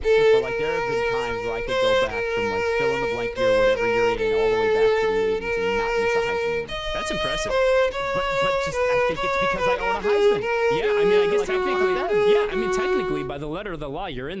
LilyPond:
\new Staff \with { instrumentName = "violin" } { \time 4/4 \tempo 4 = 144 a'4 ais'2. | c''4 ais'2. | c''4 ais'4 a'2~ | a'4 ais'2. |
dis''2 c''4 cis''4~ | cis''4 b'4 cis''4 b'8 ais'8 | gis'4 ais'4 gis'4. fis'8~ | fis'4 gis'4 fis'2 | }